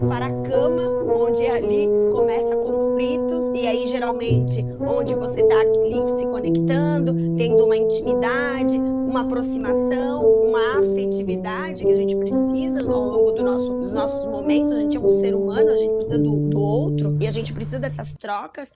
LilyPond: \new Staff \with { instrumentName = "tuba" } { \time 4/4 \tempo 4 = 112 b,4 b4 ais4 gis4 | ais4 b2. | b,4 cis'8 b8 a4 b4 | e2 a4 b4 |
c'2 b4 a4 | g4 fis4 g4 c'4 | b8 a8 b4 cis'4 d'4 | g4 a4 d2 | }